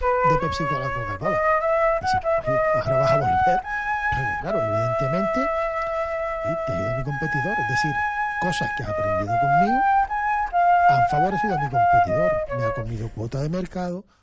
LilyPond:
\new Staff \with { instrumentName = "flute" } { \time 4/4 \tempo 4 = 149 b'4 cis''2 dis''4 | e''4 fis''8 e''8 dis''4 e''4 | fis''4 gis''2 e''4~ | e''1~ |
e''4. gis''2~ gis''8~ | gis''2 dis''4 f''4 | g''4 gis''4 f''4. fis''8 | gis''8 fis''16 gis''16 f''4 dis''4 cis''4 | }